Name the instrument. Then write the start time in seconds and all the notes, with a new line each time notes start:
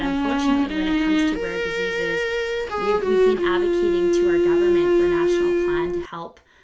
viola
0.00 C#4
0.69 D#4
1.35 A#4
2.69 G#4
3.01 F#4
3.37 F4